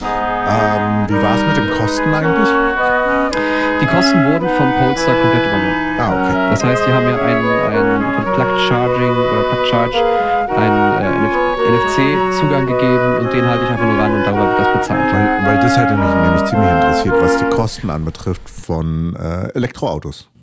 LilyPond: <<
  \new Staff \with { instrumentName = "flute" } { \time 4/4 \tempo 4 = 109 gis'2 ais'4 b'4 | cis''4 dis''4 b'4 e''4 | fis''4 gis''2 fis''8 e''8 | dis''4 e''8 dis''8 cis''2 |
dis''2 f''4 fis''4 | gis''4 ais''2 dis''4 | gis''2 fis''4 gis''8 fis''8 | f''4 dis''4 f''4 ais'4 | }
  \new Staff \with { instrumentName = "oboe" } { \time 4/4 dis'2 ais'4. gis'8 | fis'2 gis'2 | b'2. ais'4 | c''4 cis''4 fis'8 gis'8 ais'4 |
b'2. ais'4 | cis''2. b'4 | dis''4 cis''8 b'8 ais'4 gis'4~ | gis'4 ais'4 c''4 f'4 | }
  \new Staff \with { instrumentName = "clarinet" } { \time 4/4 b2 dis'2 | cis'4 b8 cis'8 dis'4 cis'4 | dis'4 e'4 dis'4 cis'4 | gis'2 cis'4 fis'4~ |
fis'2 gis'4 fis'4 | f'4 fis'2.~ | fis'4 f'4 fis'4 dis'4 | cis'2 c'4 cis'4 | }
  \new Staff \with { instrumentName = "bassoon" } { \time 4/4 gis,4 gis4 g4 gis4 | ais4 b4 gis4 cis'4 | b4 e2 fis4 | gis4 cis'8 b8 ais8 gis8 fis4 |
b2 ais8 gis8 dis'4 | cis'8 b8 ais8 gis8 fis4 b4 | c'4 cis'4 dis'4 c'4 | cis'4 g4 a4 ais4 | }
>>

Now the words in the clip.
ähm, wie war es mit den Kosten eigentlich? Die Kosten wurden von Polestar komplett übernommen. Ah, okay. Das heißt, die haben ja einen, einen von Plug Charging oder Plug Charge einen äh, NF NFC-Zugang gegeben und den halte ich einfach nur ran und darüber wird das bezahlt. Weil, weil das hätte mich nämlich ziemlich interessiert, was die Kosten anbetrifft von äh, Elektroautos.